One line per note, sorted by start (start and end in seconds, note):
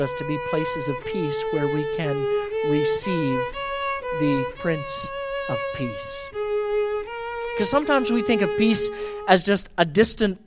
0.00 1.01 B4
1.03 2.02 A4
2.02 2.51 G#4
2.51 3.01 A4
3.02 3.52 B4
3.53 4.02 C#5
4.02 4.52 B4
4.56 6.32 C#5
6.32 7.06 G#4
7.06 7.81 A#4
7.82 9.33 G#4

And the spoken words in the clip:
us to be places of peace where we can receive the Prince of peace. Because sometimes we think of peace as just a distant